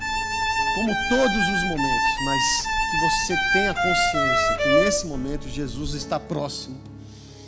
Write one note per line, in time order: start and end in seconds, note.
0.00 0.87 A5
0.88 1.75 G5
1.77 2.17 A5
2.17 2.60 A#5
2.64 3.29 A5
3.29 3.73 G5
3.75 4.13 F5
4.13 4.57 E5
4.58 5.01 D5